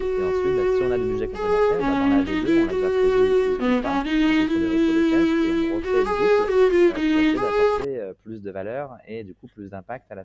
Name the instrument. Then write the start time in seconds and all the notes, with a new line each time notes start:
viola
0.00 F#4
1.34 G#4
1.79 C#4
2.26 D#4
2.46 E4
2.69 F#4
3.59 B3
3.83 C#4
4.05 D#4
4.48 E4
5.84 F#4
6.05 G#4
6.48 F#4
6.70 F4
6.96 D#4
7.36 G#4